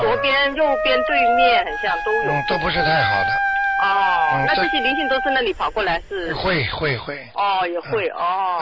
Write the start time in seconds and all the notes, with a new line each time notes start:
0.00 C#5
0.56 D#5
1.09 F5
1.65 G#5
2.74 G5